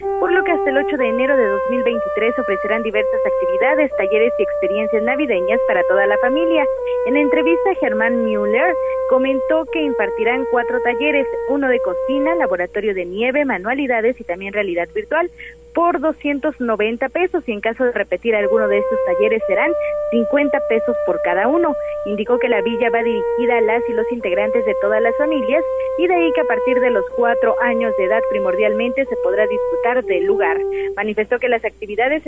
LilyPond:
\new Staff \with { instrumentName = "horn" } { \time 4/4 \tempo 4 = 62 g'4 c''4 d''4 c''4 | d''4. c''4. b'4 | c''2 ais'2 | c''4 ais'2.~ |
ais'2. c''4 | d''2. ais'4~ | ais'4 c''2 b'4 | c''2 b'4 g'4 | }